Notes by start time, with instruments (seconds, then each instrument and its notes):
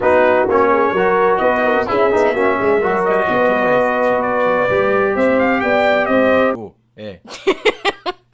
0.00 tuba B3, trombone D#4, horn F#4, trumpet B4
0.48 tuba A#3, trombone C#4, trumpet C#5
0.72 horn G#4
0.92 tuba F#3, trombone F#4, horn A#4
1.38 tuba B3, horn B4, trumpet D#5
1.64 horn A#4
1.86 tuba C#4, trombone E4, horn G#4, trumpet E5
2.11 tuba B3, trombone D#4
2.33 tuba A#3, trombone C#4, horn F#4
2.58 tuba G#3, horn G#4
2.79 tuba F#3, trombone F#4, horn A#4
3.05 trumpet D#5
3.27 tuba B3, horn B4
4.21 trumpet D5
4.70 tuba G3, trombone G4
5.14 tuba C4, horn C5, trumpet E5
5.39 trumpet F5
5.60 tuba B3, horn D5, trumpet G5
6.05 tuba C4, horn C5, trumpet D#5